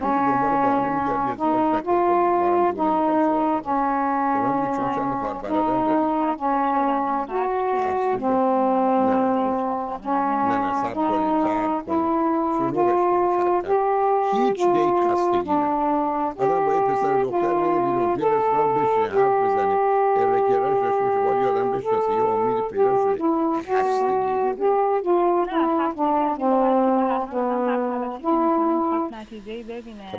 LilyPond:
\new Staff \with { instrumentName = "saxophone" } { \time 4/4 \tempo 4 = 66 cis'4. dis'8 f'4 dis'4 | cis'2 dis'4 cis'4 | fis'4 c'2 cis'4 | dis'4 e'4 f'4 g'4 |
f'4 d'4 g'4 f'4 | a'4 g'2. | a'4 g'8 e'8 fis'4 g'8 f'8 | e'8 d'8 c'4 b4 e'4 | }